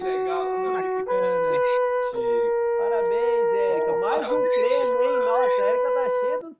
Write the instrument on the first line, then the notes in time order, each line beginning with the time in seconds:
horn
0.00 F#4
1.06 B4
2.14 A#4
4.26 B4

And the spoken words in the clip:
legal, como eu Bacana. fico contente. Parabéns, Érica. Mais parabéns, um prêmio, hein? Nossa, a Érica tá cheia dos